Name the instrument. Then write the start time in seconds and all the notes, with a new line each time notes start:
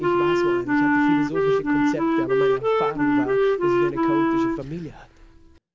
clarinet
0.00 F4
0.64 D4
1.31 G4
1.62 D4
1.95 E4
2.26 G4
2.60 A4
2.94 D4
3.25 G4
3.58 F4
3.93 E4